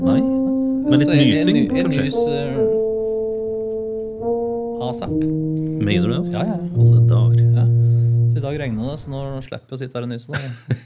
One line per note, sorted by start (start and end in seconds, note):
0.00 0.83 C4
0.83 1.68 D4
1.69 2.11 C4
2.12 2.54 A#3
2.54 4.20 A3
4.20 5.05 A#3
5.07 5.89 D#3
5.89 6.74 F3
6.74 8.43 A#2